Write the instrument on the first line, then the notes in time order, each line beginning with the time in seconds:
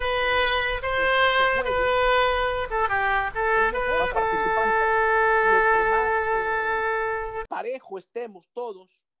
oboe
0.00 B4
0.82 C5
1.64 B4
2.70 A4
2.89 G4
3.34 A4
3.73 B4
4.14 A4